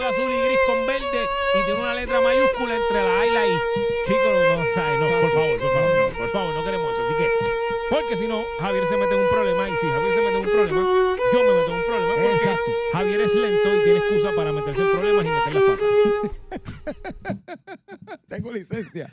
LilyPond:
\new Staff \with { instrumentName = "violin" } { \time 4/4 \tempo 4 = 118 c''2 cis''2 | c''4 ais'2. | c''4 ais'2 c''4 | ais'1~ |
ais'4 b'2 ais'4~ | ais'8 gis'8 fis'4 b'4 ais'4~ | ais'4. gis'2~ gis'8~ | gis'4 g'8 gis'8 ais'8 g'8 gis'4 | }